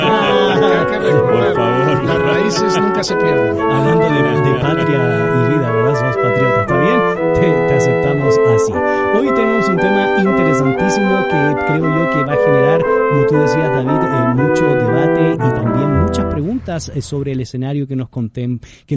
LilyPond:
<<
  \new Staff \with { instrumentName = "trumpet" } { \time 4/4 \tempo 4 = 117 cis''4 fis'4. gis'8 a'4 | b'4 a'4 b'4 cis''8 d''16 e''16 | d''8 cis''8 b'2 cis''8 d''8 | e''4 d''4 e''2~ |
e''4 d''4 e''4 g''4 | e''8. f''16 g''4. f''8 e''4 | d''4 c''4 b'4 a'4 | b'4 g'4 fis'8 e'4. | }
  \new Staff \with { instrumentName = "horn" } { \time 4/4 cis'2~ cis'8 f'8 fis'4 | gis'4 fis'4 e'2 | fis'4 gis'2 a'4 | b'4 a'4 gis'2 |
a'4 g'2.~ | g'1 | b'4. a'4 g'8 fis'8 e'8 | fis'4 e'4 dis'4 b4 | }
  \new Staff \with { instrumentName = "trombone" } { \time 4/4 a8 b8 cis'4 b4 cis'4~ | cis'2 b4 a4~ | a4 e'2.~ | e'4 f'4 b2 |
c'4 d'4 c'4 d'4 | c'4 d'8 c'8 d'4 c'4 | b4 c'4 d'4 dis'8 e'8 | b2 a8 g4. | }
  \new Staff \with { instrumentName = "tuba" } { \time 4/4 fis8 gis8 a8 b8 a8 gis8 fis4 | f4 fis4 gis4 a4 | d4 e2 a4 | g4 f4 e2 |
a4 b4 c'4 b4 | c'4 b2 c'4 | gis4 a4 b4 c'4 | dis4 e4 b,4 e,4 | }
>>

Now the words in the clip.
que recordar, por favor, las raíces nunca se pierden. Hablando de, patria y vida, ¿verdad? Sos patriota, ¿está bien? Te, aceptamos así. Hoy tenemos un tema interesantísimo que creo yo que va a generar, como tú decías, David, eh, mucho debate y también muchas preguntas eh, sobre el escenario que nos, que